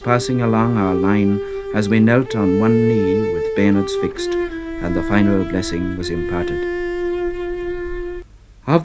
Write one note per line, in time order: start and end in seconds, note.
0.01 2.25 G4
2.25 3.73 A4
3.73 4.10 G4
4.16 4.50 F4
4.50 6.00 E4
6.00 8.22 F4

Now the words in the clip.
passing along our line as we knelt on one knee with bayonets fixed, and the final blessing was imparted. Of